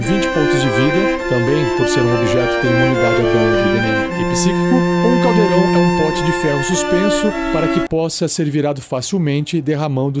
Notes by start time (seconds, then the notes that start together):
0.00 C4 E4 C5 G5
0.33 D4 F4
0.60 E4 G4
0.91 C4 E4
1.18 F4 A5
1.49 E4
1.77 D4 D5
2.10 C4
2.35 A#3 G5
2.63 C4 E4 C5
2.93 A3 F4 F5
3.20 D5 G5
3.55 G3
3.82 C4 E4 C5
4.09 F3 F4 A5
6.16 F4
6.72 D4 D5
7.30 C#4 E4 E5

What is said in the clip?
20 pontos de vida, também por ser um objeto tem imunidade a dano de veneno e psíquico. Um caldeirão é um pote de ferro suspenso para que possa ser virado facilmente derramando